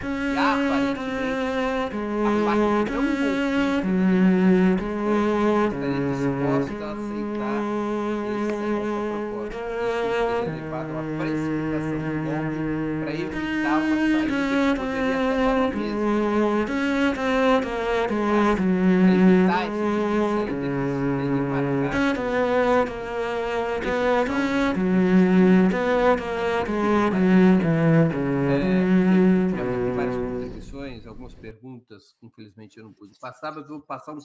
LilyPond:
\new Staff \with { instrumentName = "cello" } { \time 4/4 \tempo 4 = 63 cis'4 c'4 gis4 cis'4 | fis4 gis4 cis4 gis4~ | gis2 ais4 dis4~ | dis2 dis'4 cis'8 c'8~ |
c'8 gis4 cis'8 c'8 ais8 gis8 fis8~ | fis8 gis4 cis4. cis'16 b8. | ais4 b8 cis'8 fis4 b8 ais8 | gis8 fis8 e8 cis8 fis4 b,4 | }